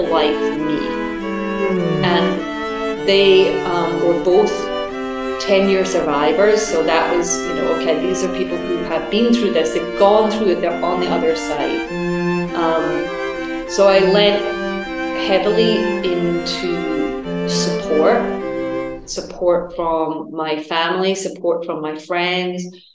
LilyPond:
<<
  \new Staff \with { instrumentName = "violin" } { \time 4/4 \tempo 4 = 101 a'4 b'4 cis''4 d''4 | e''4 fis''2~ fis''16 d''8.~ | d''16 e''2 f''4.~ f''16~ | f''16 e''4 dis''4.~ dis''16 d''4~ |
d''2 f''4. g''8 | a''4 g''2 a''4 | g''2 a''4 f''4~ | f''4 d''2 c''4 | }
  \new Staff \with { instrumentName = "violin" } { \time 4/4 e'2. fis'4 | a'2.~ a'16 g'8.~ | g'2~ g'16 a'4 g'8.~ | g'2~ g'16 f'4.~ f'16~ |
f'2. ais'4 | c''1 | d''4 c''2. | g'4 a'4 g'2 | }
  \new Staff \with { instrumentName = "viola" } { \time 4/4 cis'4 b4 a4. d'8~ | d'8 cis'8 d'2.~ | d'16 c'2. d'8.~ | d'16 c'2~ c'8. ais4~ |
ais2 c'4 d'8 e'8 | f'4 e'8 f'8 g'8 e'8 f'4~ | f'4 e'4 f'4 c'4~ | c'4. b16 a16 b4 e'4 | }
  \new Staff \with { instrumentName = "cello" } { \time 4/4 a4 gis4 g4 fis4 | a4 d2~ d16 b8.~ | b16 c'4 ais4 a4 b8.~ | b16 c'2 a8. ais4~ |
ais2 a4 ais4 | f4 c'8 d'8 e'8 c'8 f'8 f8 | ais8 g8 c'4 f8 g8 a8 ais8 | c'4 f4 g4 c4 | }
>>